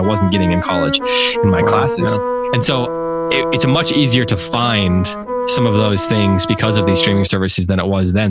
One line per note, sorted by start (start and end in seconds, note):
0.02 0.32 E4
0.32 0.64 D#4
0.64 0.97 C#4
0.99 1.32 B3
1.33 1.98 A#3
1.98 2.63 B3
2.66 4.61 E3
4.61 5.25 G#3
5.25 5.91 B3
5.94 6.60 E4
6.60 7.26 E3